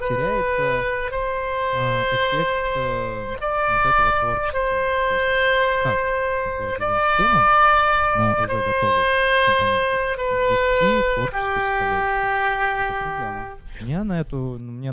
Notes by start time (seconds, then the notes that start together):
0.00 B4
1.11 C5
3.40 D5
4.53 C5
6.79 D5
8.48 C5
10.17 B4
11.32 G4